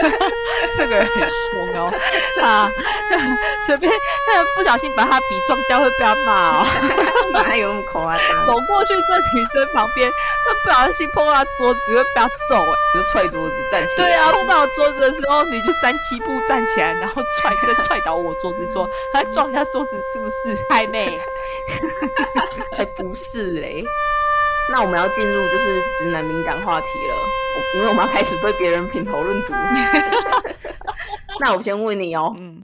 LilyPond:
\new Staff \with { instrumentName = "oboe" } { \time 4/4 \tempo 4 = 63 ais'2 c''4 gis'4 | cis''4 c''2.~ | c''8 d''8 e''4 d''2 | cis''4 d''4 c''2 |
e''4 a'4 d''4 c''4~ | c''1~ | c''4 d''4 c''4. b'8 | c''2~ c''8 b'8 g'4 | }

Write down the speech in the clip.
这个人很凶哦，啊，随便不小心把他笔撞掉会被他骂哦。哪有那么夸张？走过去这女生旁边，那不小心碰到桌子会被他揍哎。就踹桌子站起来。对啊，碰到桌子的时候，你就三七步站起来，然后踹再踹倒我桌子，说他撞人家桌子是不是太妹？才 不是嘞！那我们要进入就是直男敏感话题了，因为我们要开始对别人品头论足。那我先问你哦，